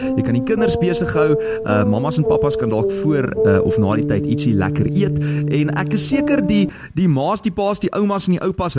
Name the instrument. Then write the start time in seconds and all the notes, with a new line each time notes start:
tuba
0.00 C4
0.57 A#3
1.12 A3
1.67 B3
2.22 A3
2.78 G3
3.35 A3
3.88 D3
6.12 D4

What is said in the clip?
Jy kan die kinders besig hou. Uh mammas en pappas kan dalk voor uh of na die tyd ietsie lekker eet weet en ek is seker die die ma's, die pa's, die oumas en die oupas,